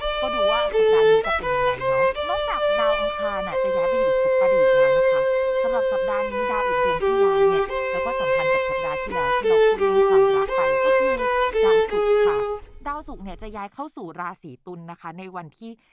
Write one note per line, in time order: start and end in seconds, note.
0.00 0.70 D5
0.72 1.23 A4
1.23 1.41 E5
1.42 1.77 B4
1.79 2.14 C5
2.14 3.51 D5
3.51 6.30 C5
6.30 7.00 B4
7.00 7.69 G4
7.69 9.08 C5
9.10 9.42 B4
9.42 9.77 A4
9.78 10.48 G4
10.48 11.17 C5
11.17 11.52 B4
11.53 11.88 A4
11.89 12.59 G#4